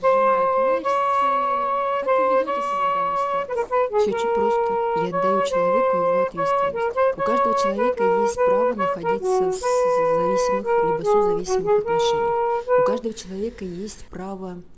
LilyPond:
\new Staff \with { instrumentName = "saxophone" } { \time 4/4 \tempo 4 = 147 c''2 cis''2~ | cis''4 c''4 cis''2~ | cis''8 b'16 ais'16 b'8 gis'8 ais'2~ | ais'8 cis''4 c''2 cis''8~ |
cis''8 ais'8 c''8 cis''4. b'8 ais'8~ | ais'8 b'4 cis''8 ais'8 fis'4 b'8~ | b'2 ais'4 gis'4 | fis'8 gis'8 ais'2 b'4 | }